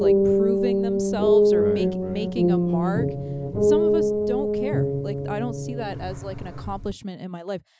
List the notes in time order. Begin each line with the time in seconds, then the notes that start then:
0.00 G3
1.20 G#3
1.77 F#3
2.36 F3
2.95 C#3
3.55 G#3
4.72 C#3